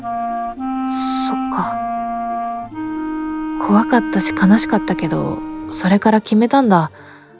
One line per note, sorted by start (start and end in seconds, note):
0.00 0.54 A#3
0.56 1.60 C4
1.60 2.67 A#3
2.71 5.92 D#4